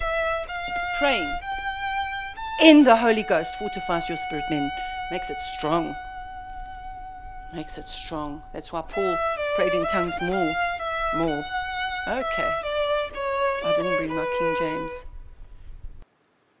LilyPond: \new Staff \with { instrumentName = "violin" } { \time 4/4 \tempo 4 = 128 e''4 f''2 g''4~ | g''4 a''4 fis''2~ | fis''1~ | fis''1~ |
fis''2. e''4 | d''4 e''8 f''16 g''16 f''4 e''4 | fis''2 e''4 d''4 | cis''4 d''8 cis''8 b'2 | }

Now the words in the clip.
Praying in the Holy Ghost fortifies your spirit, man. Makes it strong. Makes it strong. That's why Paul prayed in tongues more. More. Okay. I didn't bring my King James.